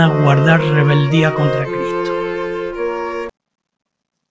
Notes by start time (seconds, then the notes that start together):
0.00 A3 F#4 C5 D#5
0.55 A#3 F4 C#5
0.83 A#4
1.10 D#3 F#4 D#5
1.36 C5
1.63 F3 F4 A4 C5
2.74 A#3 A#4 C#5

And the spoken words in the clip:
a guardar rebeldía contra Cristo.